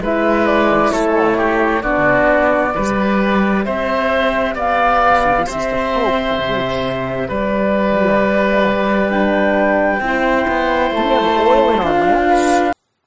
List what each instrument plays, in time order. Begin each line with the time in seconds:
0.00 cello G#3, horn E4, oboe B4, flute E5
0.46 flute D5
0.91 cello A3, oboe A4, flute C#5
1.37 oboe G4
1.82 cello B3, horn D4, oboe F#4, flute D5
2.73 cello G3, horn G4, oboe B4
3.64 cello C4, oboe C5, flute E5
4.54 cello B3, oboe D5, flute F5
5.46 cello C4, oboe C5, flute E5
6.38 cello C3
7.28 cello G3, oboe B4, flute D5
9.09 horn D4, flute G5
10.00 cello C4, horn E4
10.06 oboe C5
10.47 cello B3
10.91 cello A3, flute A5
11.82 cello D4, horn F4, flute F5
12.29 oboe B4